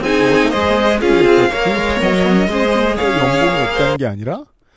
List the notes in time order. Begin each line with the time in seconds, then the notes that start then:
0.00 C4 D#4 G#4 G#5
0.49 G#3 G#4 C5 D#5
1.00 C#4 F4 G#4 F5
1.25 C4
1.49 A#3 A#4 C#5
1.75 G#3
2.01 F#3 D#5
2.47 G#3 G#4 C5
2.95 C#4 C#5 F5
3.49 A#3
3.73 C5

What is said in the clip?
그러니까 여자 네. 선수들의 그러니까 그 프로 선수들의 연봉이 높다는 게 아니라